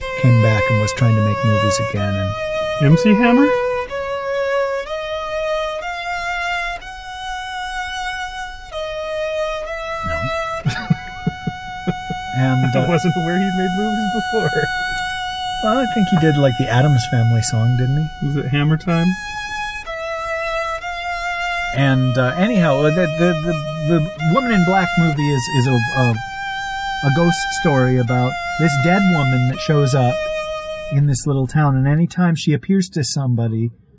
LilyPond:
\new Staff \with { instrumentName = "violin" } { \time 4/4 \tempo 4 = 62 c''4 cis''4 dis''4 b'4 | cis''4 dis''4 f''4 fis''4~ | fis''4 dis''4 e''4 fis''4~ | fis''1~ |
fis''2.~ fis''8 gis''8~ | gis''8 e''4 f''4 dis''4.~ | dis''4 f''4 ais''8 gis''8 g''4~ | g''4 f''4. dis''4. | }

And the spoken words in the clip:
came back and was trying to make movies again, and MC Hammer? no. and I uh, wasn't aware he'd made movies before. well, I think he did like the Addams Family song, didn't he? Was it Hammer Time? And uh, anyhow, uh, the, the the the Woman in Black movie is is a, a a ghost story about this dead woman that shows up in this little town, and anytime she appears to somebody,